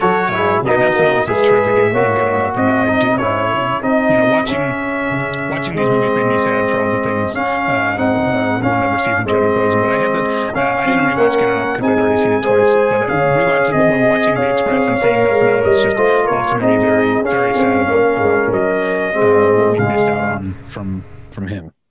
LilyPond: <<
  \new Staff \with { instrumentName = "trumpet" } { \time 4/4 \tempo 4 = 94 cis''4 dis''4 e''2 | dis''4 cis''4 dis''4 e''4~ | e''4 dis''2~ dis''8 f''8~ | f''8 fis''4 f''4 dis''4.~ |
dis''8 f''4 fis''4 gis''4.~ | gis''8 f''4 dis''4 f''4.~ | f''8 dis''4 cis''8 dis''4 f''4~ | f''4 dis''2 f''4 | }
  \new Staff \with { instrumentName = "horn" } { \time 4/4 a'8 gis'8 fis'4 b'4 cis''4 | gis'1~ | gis'1~ | gis'1~ |
gis'4. ais'4 gis'4 c''8~ | c''8 cis''4 dis''4 cis''4.~ | cis''4 c''8 ais'8 gis'2 | ais'2 gis'2 | }
  \new Staff \with { instrumentName = "trombone" } { \time 4/4 fis'8 e'8 dis'4 gis'4 fis'4~ | fis'8 dis'8 e'4 dis'4 cis'4~ | cis'4 c'2~ c'8 cis'8~ | cis'8 dis'4 cis'4 c'4.~ |
c'8 cis'2 dis'4 gis'8~ | gis'2.~ gis'8 ais'8~ | ais'4 f'4 dis'4 cis'4~ | cis'2 c'4 gis4 | }
  \new Staff \with { instrumentName = "tuba" } { \time 4/4 fis4 b8 ais8 gis4 ais4 | c'4 cis'4 c'4 cis'4 | cis4 gis2~ gis8 cis'8~ | cis'8 c'4 cis'4 gis4.~ |
gis8 cis'8 c'8 ais4 c'4 gis8~ | gis8 cis'4 c'4 cis'8 c'8 ais8 | gis8 g8 a8 ais8 c'4 cis'8 c'8 | ais8 gis8 fis4 gis4 cis4 | }
>>